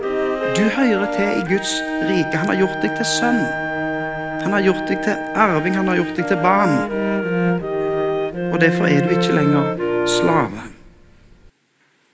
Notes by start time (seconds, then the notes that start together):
0.00 C4 D#4 G4 D#5
0.37 G#4 C5
0.71 A#3 D4 A#4 F5
1.45 D#4 G5
2.18 D#3
5.45 D#4
6.16 A#3 D4 F5
6.54 G#3
6.87 G3 D#4 A#4
7.23 F3 F4
7.59 D#3 G4 D#5
8.31 F3 F4 C5
9.04 A4
9.42 D#4
9.76 A#2 D4 F4 A#4